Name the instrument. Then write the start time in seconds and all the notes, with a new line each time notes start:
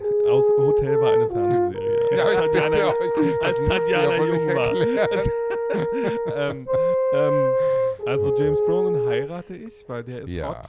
horn
0.00 G#4
0.85 A4
1.29 F4
1.74 A#4
6.66 C5
7.99 G#4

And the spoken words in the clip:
aus Hotel war eine Fernsehserie. Ja, als ich Tatjana, bitte euch, als Tatjana jung war. ähm, ähm, also James Brolin heirate ich, weil der ist Ja.